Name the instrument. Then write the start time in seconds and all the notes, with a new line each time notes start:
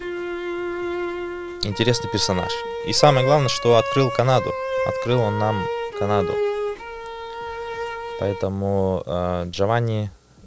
violin
0.00 F4
1.70 A#4
2.97 C5
3.37 C#5
4.24 C5
5.08 A#4
5.92 G#4
6.78 A#4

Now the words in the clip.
Интересный персонаж. И самое главное, что открыл Канаду. Открыл он нам Канаду. Поэтому э, Джованни